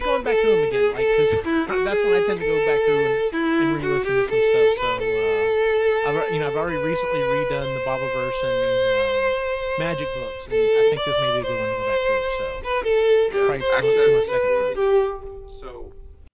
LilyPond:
\new Staff \with { instrumentName = "violin" } { \time 4/4 \tempo 4 = 126 b'8 a'4 gis'8 a'4 e'8 fis'8 | gis'4 a'2 e'4 | fis'8 g'8 a'4 b'8 a'4.~ | a'2 b'2 |
c''1~ | c''2 a'4 d''4 | c''2~ c''8 b'8 a'4 | g'8 c''8 a'4 b'4 g'4 | }